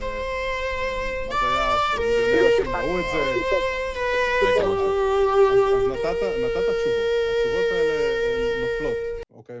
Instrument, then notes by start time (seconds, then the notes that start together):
viola
0.01 C5
1.31 D5
1.97 A#4
2.65 C5
3.95 B4
4.61 G4
5.93 A#4